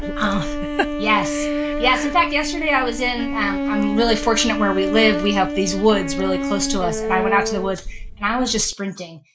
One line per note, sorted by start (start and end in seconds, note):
0.00 3.16 D4
3.16 4.06 C#4
4.06 5.88 D4
5.89 6.80 C#4
6.80 7.71 A3